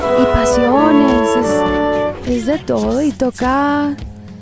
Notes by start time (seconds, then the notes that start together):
0.00 G#3 B3 B4 E5
0.52 D5
0.69 A3 E4 A4 C#5
1.42 F#3 D4 D5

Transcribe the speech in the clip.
y pasiones, es, es de todo y toca,